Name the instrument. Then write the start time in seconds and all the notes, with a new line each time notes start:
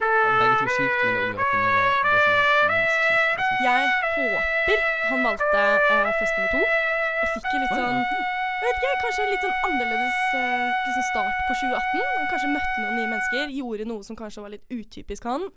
trumpet
0.01 A4
0.66 B4
1.37 C#5
2.03 D5
2.68 E5
3.37 F#5
4.02 E5
5.39 D5
6.04 E5
7.43 F#5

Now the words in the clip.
Begge to er kjipt, men det er om å gjøre å finne det, det som er minst kjipt, liksom. Jeg håper han valgte uh, fest nummer to, og fikk en litt sånn ja. sånn jeg vet ikke, Kanskje litt sånn annerledes uh, liksom start på 2018. Han kanskje møtte noen nye mennesker, gjorde noe som kanskje var litt utypisk han.